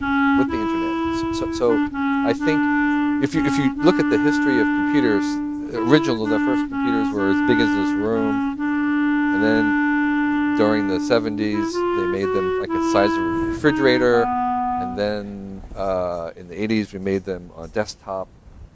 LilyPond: \new Staff \with { instrumentName = "clarinet" } { \time 4/4 \tempo 4 = 128 cis'4 e'2~ e'8 d'8 | cis'4 d'2 cis'4 | d'1~ | d'16 e'4 d'4 cis'4 d'8.~ |
d'4~ d'16 cis'4 d'4.~ d'16~ | d'1~ | d'8 e'8 f'4 fis'4 e'4~ | e'4 dis'4 b2 | }